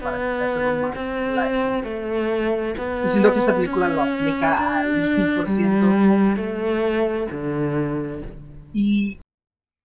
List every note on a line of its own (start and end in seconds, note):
0.00 0.91 B3
0.95 1.83 C4
1.83 2.74 A3
2.77 3.65 B3
3.65 4.56 C#4
4.57 5.45 D4
5.45 6.36 G3
6.36 7.27 A3
7.31 8.21 D3